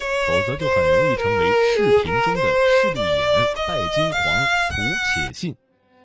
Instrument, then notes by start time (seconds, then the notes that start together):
violin
0.00 C#5
0.59 C5
1.17 A#4
1.75 G#4
2.06 A#4
2.35 C5
2.95 D5
3.56 D#5
4.11 F5
4.70 F#5